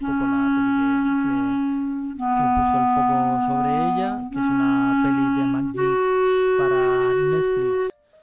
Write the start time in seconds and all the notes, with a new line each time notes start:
0.00 C#4
2.16 B3
4.31 C#4
5.74 F#4